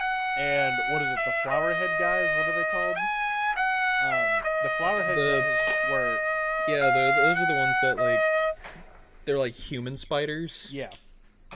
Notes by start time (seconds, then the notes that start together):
0.00 F#5
1.16 E5
1.50 D#5
2.95 G#5
3.56 F#5
4.11 E5
4.44 D#5
6.80 F5
7.34 F#5
7.97 D#5